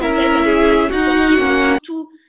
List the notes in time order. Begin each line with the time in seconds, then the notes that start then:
0.00 C#4 E4 A#4 E5
0.45 G#4
0.89 D#4 F#4 F#5
1.37 A#3 C#4